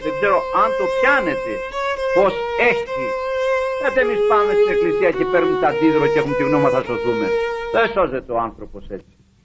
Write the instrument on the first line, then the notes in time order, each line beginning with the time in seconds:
violin
0.00 C5
1.71 C#5
1.96 C5
2.28 A#4
2.86 C5
3.98 G#4
5.14 F#4
5.69 A#4
6.26 B4
6.85 A#4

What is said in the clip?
Δεν ξέρω αν το πιάνετε πως έχει. Γιατί εμείς πάμε στην εκκλησία και παίρνουμε τα αντίδρο και έχουμε τη γνώμη θα σωθούμε. Δεν σώζεται ο άνθρωπος έτσι.